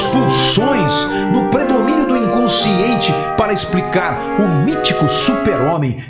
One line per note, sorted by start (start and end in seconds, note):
0.00 0.55 E4
0.00 0.52 G4
0.00 0.54 C5
0.06 0.58 C3
0.55 1.09 F#3
0.55 1.58 D4
0.55 1.08 A4
0.55 1.07 D5
1.07 1.58 G3
1.07 1.58 G4
1.07 1.59 A#4
1.58 2.09 A3
1.58 2.09 C4
1.58 2.59 F4
1.58 2.11 C5
2.09 3.64 A#3
2.09 2.61 A#3
2.09 2.60 D5
2.59 3.66 D#3
2.59 3.62 G4
2.59 4.15 D#5
3.66 4.15 G#3
3.66 4.18 B3
3.66 4.43 G#4
4.15 4.67 A#3
4.15 4.68 C#4
4.15 4.67 C#5
4.43 5.20 F#4
4.68 5.20 B3
4.68 5.72 G#4
4.68 5.23 D#5
5.20 5.73 C#4
5.20 5.71 C#5
5.20 5.73 E5